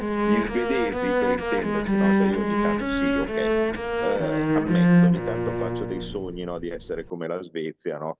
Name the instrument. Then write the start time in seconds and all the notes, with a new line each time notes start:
cello
0.00 G#3
0.47 A#3
0.92 B3
1.38 A#3
1.62 G#3
1.87 G3
2.34 G#3
2.80 C#4
3.27 A3
3.75 A#3
4.19 D#3
4.68 F3
5.16 A#2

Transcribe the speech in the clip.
gli svedesi, per intendersi, no? cioè io ogni tanto sì, ok, eh, ammetto, ogni tanto faccio dei sogni no, di essere come la Svezia, no?